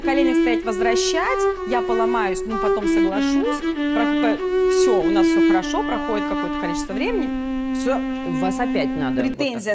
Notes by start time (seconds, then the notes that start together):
0.03 E4
0.62 F#4
1.25 G4
1.55 F#4
2.50 G4
2.82 E4
3.12 C#4
3.45 D4
3.61 E4
3.75 D4
4.38 F#4
5.02 E4
5.61 D4
6.89 C4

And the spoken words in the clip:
коленях стоять, возвращать, я поломаюсь, ну потом соглашусь, все, у нас все хорошо, проходит какое-то количество времени, все, Вас опять надо... претензия